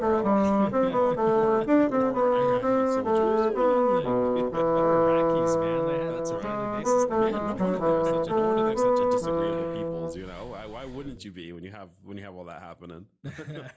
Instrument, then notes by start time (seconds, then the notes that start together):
bassoon
0.00 A3
0.23 G3
0.71 C4
0.91 B3
1.16 A3
1.66 D4
1.90 C4
2.13 B3
2.61 C4
3.03 A3
3.54 B3
4.02 B2
4.51 E3
6.41 G#3
6.82 B3
7.09 A3
7.30 G#3
7.58 F#3
7.78 E3
8.28 A3
8.74 B3
9.20 E3